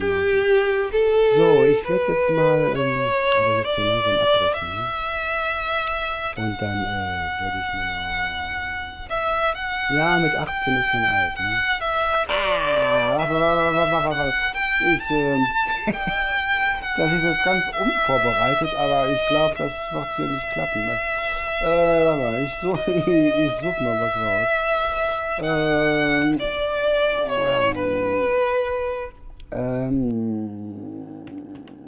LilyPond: \new Staff \with { instrumentName = "violin" } { \time 4/4 \tempo 4 = 66 g'4 a'4 b'4 cis''4 | d''4 e''2 fis''4~ | fis''2 e''8 fis''4 g''8~ | g''8 fis''8 e''8 d''4 e''4 fis''8 |
g''8 a''4 g''4 fis''4 e''8~ | e''8 dis''4 e''2~ e''8~ | e''4 dis''4 e''2 | fis''4 d''4 cis''8 b'4. | }